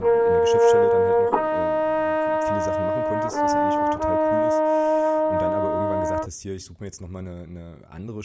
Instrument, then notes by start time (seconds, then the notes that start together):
trombone
0.00 A#3
1.34 D#4
3.32 D4
3.98 D#4